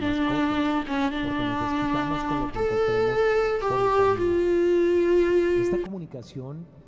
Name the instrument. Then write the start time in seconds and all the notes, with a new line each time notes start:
viola
0.00 D4
0.87 C#4
1.11 D4
2.55 A4
3.61 G4
4.17 F4